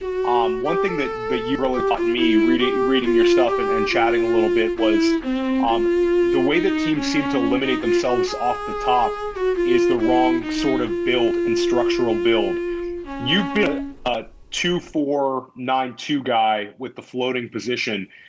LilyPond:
\new Staff \with { instrumentName = "viola" } { \time 4/4 \tempo 4 = 138 fis'4. g'8 a'2 | g'8 f'8 e'4 g'4 f'4 | g'4 f'2 e'4 | c'4 f'2 dis'4 |
cis'4. dis'8 f'8 fis'8 gis'4~ | gis'4. fis'8 f'4 e'4 | dis'4 f'2.~ | f'2 cis'2 | }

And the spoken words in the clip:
Um, one thing that that you really taught me reading reading your stuff and, and chatting a little bit was um, the way that teams seem to eliminate themselves off the top is the wrong sort of build and structural build. You've been a two four nine two guy with the floating position.